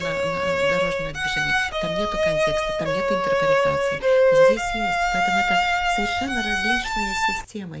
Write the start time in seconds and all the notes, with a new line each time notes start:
0.00 C#5
1.14 F#5
1.71 D#5
2.85 C#5
4.01 C5
4.56 F5
6.27 F#5
6.83 A5